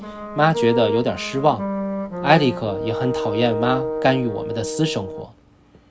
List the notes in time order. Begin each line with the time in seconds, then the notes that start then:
0.00 G#3
0.52 A#3
1.03 G#3
1.56 G3
2.10 F3
2.63 D#3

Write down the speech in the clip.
妈觉得有点失望。埃里克也很讨厌妈干预我们的私生活。